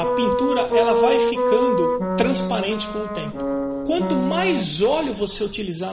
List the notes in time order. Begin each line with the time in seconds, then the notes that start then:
0.00 B3
0.69 A#3
1.33 B3
1.98 F#3
2.68 G#3
3.32 C#3
3.98 F#3